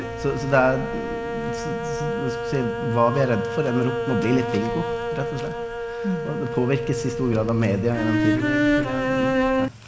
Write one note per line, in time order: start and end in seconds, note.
0.00 7.94 A#3
7.95 8.39 D#4
8.39 8.84 D4
8.84 9.68 C4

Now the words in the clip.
Så, så det er så, si, Hva vi er redd for, ender opp med å bli litt bingo, rett og slett. Og det påvirkes i stor grad av media i den tiden vi, vi lærer nå.